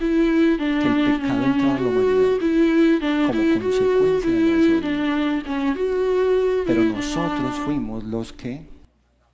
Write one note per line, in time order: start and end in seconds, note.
0.00 0.58 E4
0.58 1.19 D4
1.19 1.78 C#4
1.78 2.38 F#4
2.40 3.00 E4
3.00 3.31 D4
3.33 3.60 E4
3.60 4.21 F#4
4.23 4.82 E4
4.82 5.42 D4
5.45 5.75 C#4
5.75 6.66 F#4
6.66 6.94 E4
6.94 7.85 D4